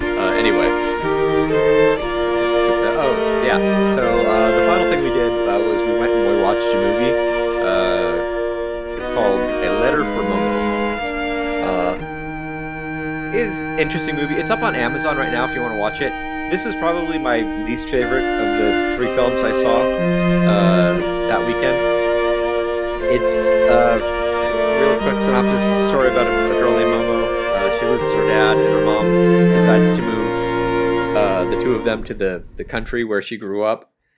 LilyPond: <<
  \new Staff \with { instrumentName = "violin" } { \time 4/4 \tempo 4 = 60 ais'4. c''8 d''4 dis''4 | f''4 d''2.~ | d''4 dis''4 f''2 | g''1~ |
g''2 f''4 dis''4~ | dis''4 d''2 c''4 | d''4 dis''4 f''8 dis''8 d''4 | c''2 ais'2 | }
  \new Staff \with { instrumentName = "violin" } { \time 4/4 f'4 g'8 a'8 ais'2 | c''4 ais'2.~ | ais'4 fis'4 b'4 ais'4~ | ais'1~ |
ais'2. c''4~ | c''4 ais'2 c''4 | ais'2 c''4. ais'8~ | ais'4 a'4 f'2 | }
  \new Staff \with { instrumentName = "viola" } { \time 4/4 d'4 dis'4 f'4 g'4 | f'1~ | f'4 dis'2 d'4 | dis'1~ |
dis'2 f'4 g'4 | f'1~ | f'4 g'4 f'4. g'16 gis'16 | g'4 f'8 dis'8 cis'2 | }
  \new Staff \with { instrumentName = "cello" } { \time 4/4 ais4 dis4 ais4 a8 g8 | a4 ais2.~ | ais4 b8 ais8 gis4 ais4 | dis1 |
dis'2 d'4 c'4 | f4 ais2 a4 | ais8 a8 g4 a4 ais4 | dis4 f4 ais,2 | }
>>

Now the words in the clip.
Uh, anyway. Da, da, da. Oh yeah. So uh, the final thing we did uh, was we went and we watched a movie uh, called A Letter for Momo. Uh, is interesting movie. It's up on Amazon right now if you want to watch it. This was probably my least favorite of the three films I saw uh, that weekend. It's uh, a real quick synopsis. It's a story about a, a girl named Momo. Uh, she loses her dad, and her mom decides to move uh, the two of them to the, the country where she grew up